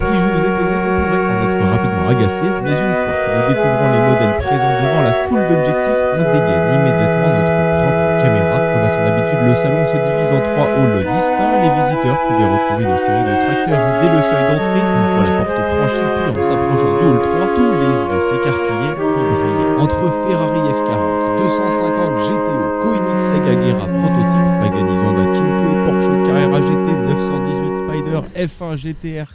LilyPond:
<<
  \new Staff \with { instrumentName = "flute" } { \time 4/4 \tempo 4 = 68 cis''2. dis''4 | e''4 fis''8 e''8 dis''4 e''4~ | e''1~ | e''8 fis''4 gis''4 fis''4 e''8~ |
e''8 dis''2 cis''4.~ | cis''2~ cis''8 c''4.~ | c''2. cis''4 | ais'1 | }
  \new Staff \with { instrumentName = "clarinet" } { \time 4/4 ais'2. b'4~ | b'4 cis''4 b'2~ | b'1~ | b'2. c''8 cis''8~ |
cis''4. c''4 gis'4.~ | gis'8 ais'4 g'4 gis'4.~ | gis'1 | fis'1 | }
  \new Staff \with { instrumentName = "saxophone" } { \time 4/4 fis'1 | gis'4 fis'2 gis'4~ | gis'1~ | gis'8 dis'4 e'4 fis'4 gis'8~ |
gis'8 a'4 gis'8 fis'8 f'4.~ | f'4. dis'2~ dis'8~ | dis'2. cis'4~ | cis'1 | }
  \new Staff \with { instrumentName = "cello" } { \time 4/4 fis2. b8 ais8 | gis4 ais4 b4 e4~ | e2.~ e8 gis8~ | gis8 b4 e'4 dis'4 cis'8~ |
cis'8 fis4 gis4 cis4 cis'8~ | cis'8 ais4 dis4 gis4.~ | gis2 fis4 f4 | fis1 | }
>>